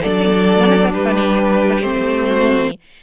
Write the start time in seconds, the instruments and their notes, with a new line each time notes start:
0.00 cello F#3, viola D4, violin A4 D5
0.93 cello G3, violin G4 B4
1.80 cello A3, viola C4, violin C5
2.27 violin F#4